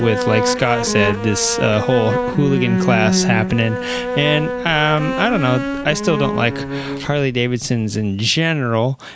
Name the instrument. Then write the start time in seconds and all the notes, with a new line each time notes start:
cello
0.00 B3
0.56 A#3
0.86 G#3
1.14 A#3
1.74 B3
2.33 F#3
3.49 B3
4.69 A#3
4.98 C4
5.26 C#4
5.88 G#3
6.45 C#3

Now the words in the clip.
with, like Scott said, this uh, whole hooligan class happening. And um, I don't know, I still don't like Harley Davidsons in general.